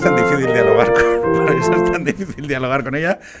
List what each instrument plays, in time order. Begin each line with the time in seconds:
0.00 tuba F3, trombone C4, horn A4, trumpet F5
0.42 tuba G3, trombone A#3, horn G4, trumpet D#5
0.63 tuba A3
0.80 tuba A#3, horn F4, trumpet D5
1.23 tuba E3, horn G4, trumpet C5
1.57 trombone A3, horn F4
1.65 tuba F3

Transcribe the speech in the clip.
tan difícil dialogar con, por eso es tan difícil dialogar con ella